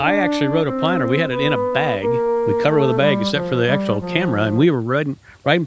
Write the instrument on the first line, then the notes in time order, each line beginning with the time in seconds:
bassoon
0.00 D4
0.65 C4
1.30 B3
2.01 A#3
2.67 A3
2.99 G3
3.33 F3
3.66 G3
3.99 F3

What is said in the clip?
I, I actually wrote a planter. We had it in a bag. We covered with a bag, except for the actual camera, and we were writing, writing